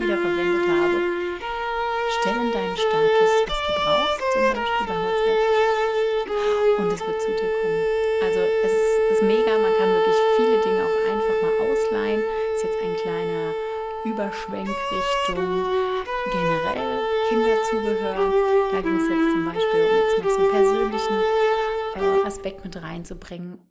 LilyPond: \new Staff \with { instrumentName = "violin" } { \time 4/4 \tempo 4 = 86 f'2 ais'2 | a'4 d''4 c''8 ais'8 a'4~ | a'4 gis'4 a'2~ | a'1~ |
a'1~ | a'4 cis''4 fis'4 b'4 | a'2 g'4 e'4 | a'4 g'4 a'4. g'8 | }